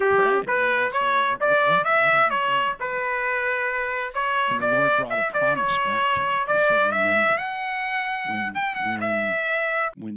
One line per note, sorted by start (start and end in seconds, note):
0.00 0.46 G4
0.47 0.92 B4
0.92 1.38 C#5
1.40 1.84 D5
1.84 2.30 E5
2.30 2.76 C#5
2.80 4.13 B4
4.13 4.60 C#5
4.60 5.06 D5
5.09 5.32 E5
5.33 5.56 D5
5.56 6.47 C#5
6.47 6.91 D5
6.91 7.37 E5
7.37 8.53 F#5
8.54 8.75 G5
8.75 8.98 F#5
9.00 9.93 E5